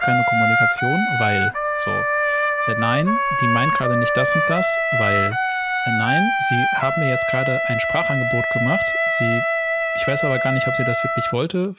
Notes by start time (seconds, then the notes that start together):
0.00 F5
0.76 F#5
1.54 D5
3.05 C#5
3.82 D5
4.54 E5
5.31 F#5
6.06 G5
6.80 E5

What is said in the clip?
keine Kommunikation, weil so. Äh, nein, die meint gerade nicht das und das, weil äh, nein, sie haben mir jetzt gerade ein Sprachangebot gemacht. Sie Ich weiß aber gar nicht, ob sie das wirklich wollte,